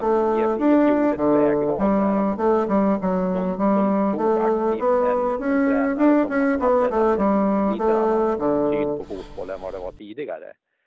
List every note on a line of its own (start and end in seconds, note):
0.00 0.58 A3
0.58 1.16 D4
1.16 1.76 D3
1.78 2.36 G3
2.36 2.66 A3
2.68 2.98 G3
3.01 3.57 F#3
3.57 4.16 G3
4.16 4.76 A3
4.79 5.39 B3
5.39 5.96 C#4
5.96 6.26 D4
6.28 6.58 C#4
6.59 6.89 B3
6.90 7.17 A3
7.17 7.77 G3
7.77 8.37 A3
8.38 8.98 D3